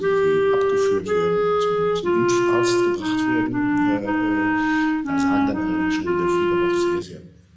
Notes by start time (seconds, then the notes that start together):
0.00 G4
1.05 G#4
2.02 F4
2.98 D#4
3.49 D4
4.04 D#4
5.03 C#4
5.52 D#4
6.03 F4